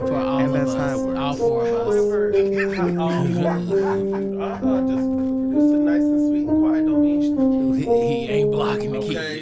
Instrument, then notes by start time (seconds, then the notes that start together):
tuba
0.00 C4
1.38 A#3
1.85 G#3
2.31 G3
2.77 F3
3.68 G3
4.62 C4
5.53 D4
6.47 D#4
6.91 D4
7.36 C4
7.86 A#3
8.27 G#3